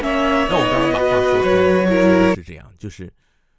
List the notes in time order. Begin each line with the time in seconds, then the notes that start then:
0.00 A#3 C#4 C#5 E5
0.47 B3 D#4 D#5
0.74 E4
0.93 F#4 B4
1.43 F#3 C#5
1.89 E4 A#4